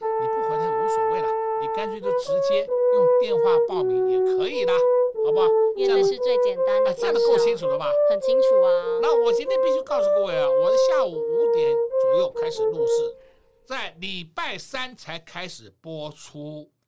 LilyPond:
\new Staff \with { instrumentName = "horn" } { \time 4/4 \tempo 4 = 146 a'1~ | a'4 b'8 cis''4 b'4. | ais'4 fis'2 b'4~ | b'8 a'4. g'4 b'4 |
c''4 ais'4. c''8 d''4 | c''4. ais'4. c''4 | d''4 c''2 ais'4~ | ais'4 c''4 ais'8 a'8 ais'4 | }